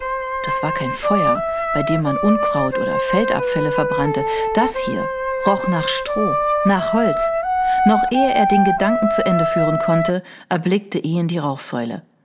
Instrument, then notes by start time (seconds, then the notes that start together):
flute
0.00 C5
1.02 D5
1.35 E5
2.03 D5
2.71 C5
3.37 B4
4.04 A4
4.73 C5
6.06 D5
6.76 E5
7.42 F#5
8.13 G5
8.78 E5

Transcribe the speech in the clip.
Das war kein Feuer, bei dem man Unkraut oder Feldabfälle verbrannte. Das hier roch nach Stroh, nach Holz, noch ehe er den Gedanken zu Ende führen konnte, erblickte Ian die Rauchsäule.